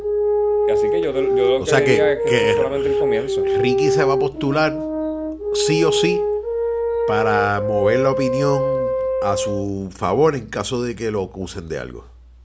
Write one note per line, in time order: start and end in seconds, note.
0.00 1.07 G#4
1.09 1.63 G4
1.65 2.16 G#4
2.16 2.69 A#4
2.70 3.23 G#4
3.23 4.31 G4
4.33 5.39 D#4
5.39 6.43 G#4
6.43 7.50 A#4
7.55 9.69 C5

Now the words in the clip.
Así que yo, yo lo O que sea que- diría es que, que- solamente el comienzo. Ricky se va a postular sí o sí para mover la opinión a su favor en caso de que lo acusen de algo.